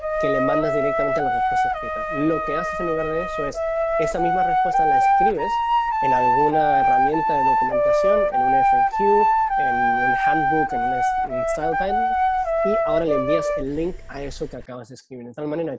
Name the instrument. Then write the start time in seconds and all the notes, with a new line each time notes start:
flute
0.00 D#5
0.60 E5
1.18 F#5
1.73 D#5
3.53 E5
4.15 F#5
4.72 G5
5.37 A#5
5.91 A5
6.51 G5
7.11 A5
7.70 D5
8.31 G5
8.91 A5
9.49 G5
10.67 F#5
11.28 E5
11.58 F#5
11.71 G5
11.86 F#5
12.44 E5
13.06 D5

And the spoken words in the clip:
que le mandas directamente la respuesta escrita. Lo que haces en lugar de eso es, esa misma respuesta la escribes en alguna herramienta de documentación, en un FAQ, en un handbook, en un style guide, y ahora le envías el link a eso que acabas de escribir, de tal manera